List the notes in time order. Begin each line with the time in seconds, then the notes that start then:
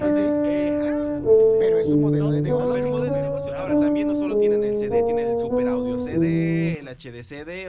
0.00 D4
1.24 A3
1.85 D3
2.47 B3
3.06 C#4
3.68 D4
4.28 G#3
4.90 A#3
5.49 B3
6.12 E3